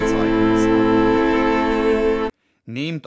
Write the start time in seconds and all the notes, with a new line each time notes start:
0.00 A2 C4 E4 A4
1.16 A3